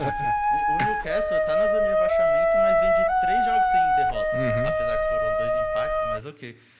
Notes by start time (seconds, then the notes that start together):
0.00 G#5
1.04 D#5
2.08 E5
3.08 F#5
4.12 D#5